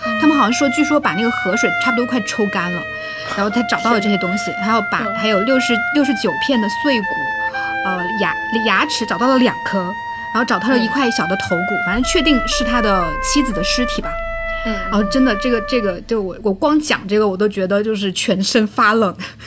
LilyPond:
\new Staff \with { instrumentName = "trumpet" } { \time 4/4 \tempo 4 = 120 dis''4 f''4 fis''4 f''4 | dis''2. f''4~ | f''2 e''4 f''4 | g''8 a''8 ais''4 a''4 g''4 |
a''4. ais''2~ ais''8~ | ais''4 a''4 g''4 f''4 | e''4 d''4 c''4 d''4 | e''2 d''2 | }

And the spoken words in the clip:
他们好像说，据说把那个河水差不多快抽干了，然后才找到了这些东西，还有把还有六十六十九片的碎骨。呃，牙牙齿找到了两颗，然后找到了一块小的头骨，反正确定是他的妻子的尸体吧。嗯，然后真的这个这个，就我我光讲这个，我都觉得就是全身发冷。